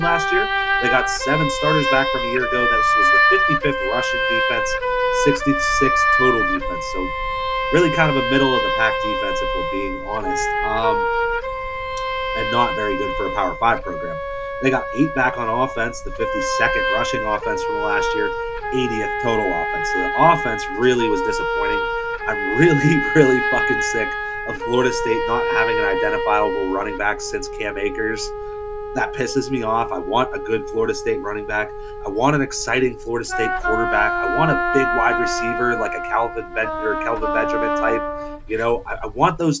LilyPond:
\new Staff \with { instrumentName = "oboe" } { \time 4/4 \tempo 4 = 50 g'4 c''4 d''4 c''4 | b'8 d''4 c''2~ c''8~ | c''8 gis'8 ais'8 c''2 cis''8~ | cis''4. c''4 ais'4 gis'8~ |
gis'4. ais'4 gis'4.~ | gis'8 ais'2 gis'4.~ | gis'2.~ gis'8. fis'16 | f'2~ f'8 dis'8 d'4 | }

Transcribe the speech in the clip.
last year? They got seven starters back from a year ago. That was the 55th rushing defense, 66 total defense. So really kind of a middle of the pack defense, if we're being honest. Um, and not very good for a Power Five program. They got eight back on offense, the 52nd rushing offense from last year, 80th total offense. So the offense really was disappointing. I'm really, really fucking sick of Florida State not having an identifiable running back since Cam Akers. That pisses me off. I want a good Florida State running back. I want an exciting Florida State quarterback. I want a big wide receiver like a Calvin ben- or Kelvin Benjamin type. You know, I, I want those